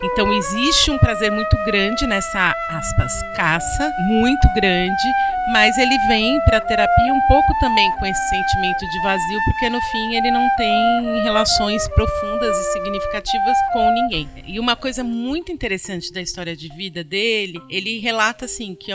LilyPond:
\new Staff \with { instrumentName = "flute" } { \time 4/4 \tempo 4 = 136 b'4 cis''4 dis''2 | e''1 | fis''2. g''4 | fis''4 g''4 e''4 f''4 |
g''4 a''4 g''2 | a''2. g''4 | f''4 dis''4 f''8 dis''8 d''4~ | d''2 g''4 f''4 | }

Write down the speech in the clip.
Então existe um prazer muito grande nessa, aspas, caça, muito grande, mas ele vem pra terapia um pouco também com esse sentimento de vazio, porque no fim ele não tem relações profundas e significativas com ninguém. E uma coisa muito interessante da história de vida dele, ele relata assim que é